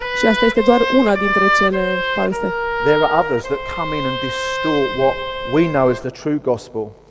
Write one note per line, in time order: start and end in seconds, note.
0.00 0.55 B4
0.55 1.12 C5
1.14 1.71 D5
1.72 2.29 C5
2.31 3.43 A#4
3.43 6.00 C5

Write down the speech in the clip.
Și asta este doar una dintre cele false. There are others that come in and distort what we know as the true gospel.